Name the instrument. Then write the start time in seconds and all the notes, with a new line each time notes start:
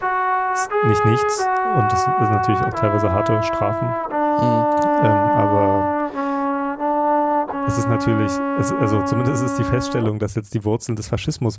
trombone
0.01 F#4
0.70 G#4
1.38 F#4
2.73 E4
4.11 D4
6.13 C#4
6.78 D4
7.51 C#4